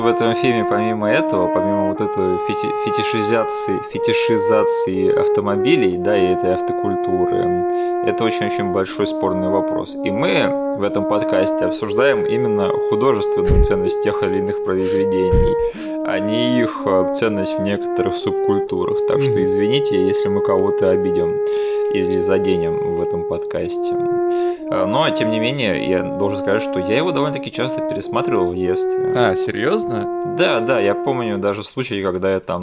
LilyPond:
\new Staff \with { instrumentName = "horn" } { \time 4/4 \tempo 4 = 61 f'4 dis'4 gis'2 | ais'4 gis'8 fis'8 f'2~ | f'4 dis'4 cis'4 dis'4 | gis'2. ais'4 |
dis'4 cis'8 dis'8 f'8 g'8 gis'4~ | gis'1 | f'4 dis'4 cis'2 | dis'8 f'8 fis'4 f'2 | }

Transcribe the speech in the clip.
в этом фильме помимо этого, помимо вот этой фети фетишизации, фетишизации автомобилей, да, и этой автокультуры? Это очень-очень большой спорный вопрос. И мы в этом подкасте обсуждаем именно художественную ценность тех или иных произведений, а не их э, ценность в некоторых субкультурах. Так что извините, если мы кого-то обидим или заденем в этом подкасте. А, но, тем не менее, я должен сказать, что я его довольно-таки часто пересматривал в детстве. А, серьезно? Да, да, я помню даже случаи, когда я там,